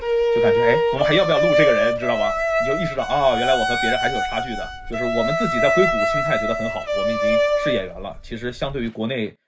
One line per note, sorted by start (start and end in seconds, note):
0.00 0.98 A#4
0.98 1.96 D5
2.00 2.98 E5
2.98 4.92 F#5
4.92 6.86 E5
6.86 7.85 D5